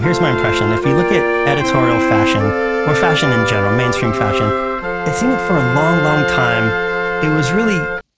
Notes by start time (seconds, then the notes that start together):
0.00 A3 F4 C5 F5
0.81 A#3 D5 G5
1.60 C4 E4 C5
2.38 A4 D5 F5
3.19 B3 G4
4.00 C4 C5 E5
4.81 F3 A4 F5